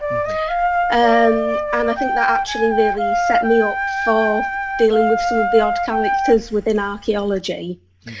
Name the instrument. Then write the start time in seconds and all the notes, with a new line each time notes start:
flute
0.00 D5
0.24 D#5
0.48 F5
1.01 D5
1.96 G5
2.46 G#5
2.71 G5
2.97 F5
3.43 G5
4.90 F5
5.89 G5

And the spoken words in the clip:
Mhm. Um, and I think that actually really set me up for dealing with some of the odd characters within archaeology.